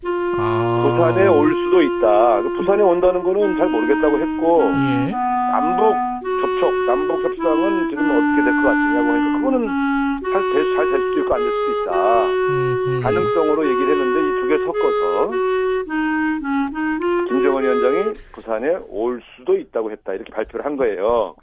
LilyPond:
\new Staff \with { instrumentName = "clarinet" } { \time 4/4 \tempo 4 = 106 f'1~ | f'2 dis'2 | cis'4 b2 fis'4~ | fis'4 e'4 d'2~ |
d'4 cis'4 fis'2 | gis'4 fis'2 gis'4 | fis'2 gis'4 fis'4 | dis'4 cis'8 dis'8 f'8 fis'8 gis'4 | }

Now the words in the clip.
아. 부산에 올 수도 있다. 그 부산에 온다는 거는 잘 모르겠다고 했고 예. 남북 접촉, 남북 협상은 지금 어떻게 될 것 같으냐고 하니까 그거는 잘될 수도 있고 안 될 수도 있다. 음흠. 가능성으로 얘기를 했는데 이 두개 섞어서 김정은 위원장이 부산에 올 수도 있다고 했다 이렇게 발표를 한 거예요.